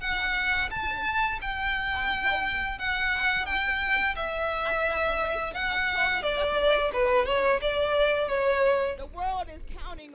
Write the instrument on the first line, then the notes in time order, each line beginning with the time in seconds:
violin
0.00 F#5
0.70 A5
1.41 G5
2.78 F#5
3.45 G5
4.15 E5
5.53 F#5
6.22 D5
6.92 B4
7.25 C#5
7.61 D5
8.28 C#5